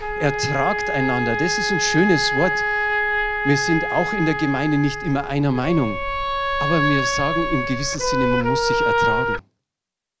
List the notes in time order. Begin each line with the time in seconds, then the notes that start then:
0.00 G#4
5.62 C#5
7.99 B4
8.44 A#4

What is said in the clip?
Ertragt einander. Das ist ein schönes Wort. Wir sind auch in der Gemeinde nicht immer einer Meinung. Aber wir sagen im gewissen Sinne, man muss sich ertragen.